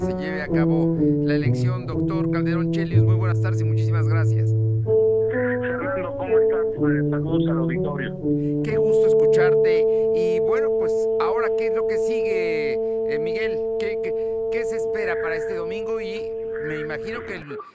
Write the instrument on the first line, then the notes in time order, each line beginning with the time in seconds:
tuba
0.00 F#3
0.49 E3
0.97 D3
1.44 B2
1.92 E3
2.92 A2
4.86 A3
5.32 B3
5.81 C#4
6.27 A3
6.77 D3
7.28 E3
7.73 F#3
8.21 D3
8.70 A3